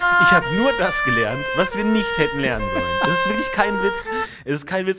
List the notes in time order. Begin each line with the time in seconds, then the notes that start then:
0.00 F4
0.40 A#4
0.84 D5
1.28 C5
1.70 A#4
2.58 C5
3.59 A#4
4.05 A4